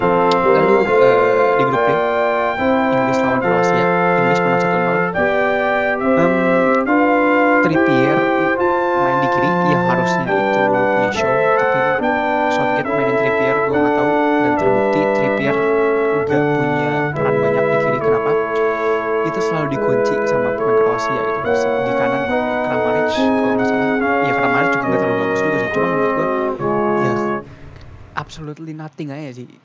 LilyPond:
<<
  \new Staff \with { instrumentName = "trumpet" } { \time 4/4 \tempo 4 = 70 f''2 g''2 | f''2 g''4 e''4 | f''4 g''4 a''2 | g''8 fis''8 e''8 fis''8 g''4 e''4 |
fis''4 e''2 fis''4 | e''4 cis''2 b'4 | cis''4 fis''2 gis''8 fis''8 | f''4 dis''2 cis''4 | }
  \new Staff \with { instrumentName = "horn" } { \time 4/4 a'8 ais'8 c''4 d''4 c''4~ | c''2 d''4 c''4 | b'4 c''2. | b'4 c''4 b'4 a'4~ |
a'4 b'4 a'2 | b'4 a'2 b'4 | a'4 cis''4 b'8 a'8 gis'4~ | gis'4 ais'4 gis'8 fis'8 f'4 | }
  \new Staff \with { instrumentName = "trombone" } { \time 4/4 c'4 f'2 e'4 | a'2 g'2 | f'4 g'4 f'4. e'8 | d'4 a'4 d'4 e'4 |
d'2 cis'4 d'4 | e'1~ | e'4. cis'8 dis'2 | cis'2 c'4 gis4 | }
  \new Staff \with { instrumentName = "tuba" } { \time 4/4 f8 g8 a4 ais4 c'4 | f2 b4 c'4 | d'4 e'4 f'4 f4 | g4 a4 b4 cis'4 |
d'4 g4 a4 d4 | gis4 a2 gis4 | a4 ais4 b4 c'4 | cis'4 fis4 gis4 cis4 | }
>>